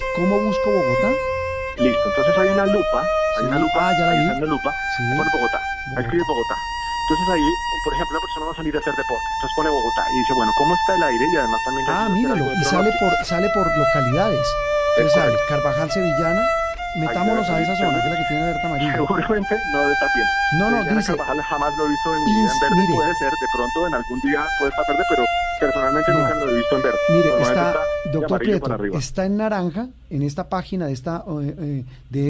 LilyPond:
\new Staff \with { instrumentName = "violin" } { \time 4/4 \tempo 4 = 68 c''2 d''4 dis''4 | f''4 g''2 ais''4~ | ais''2 a''2~ | a''2 g''8 f''8 e''4 |
d''2 e''4 f''4~ | f''2 g''2 | a''2.~ a''8 g''8 | f''4 e''4 d''2 | }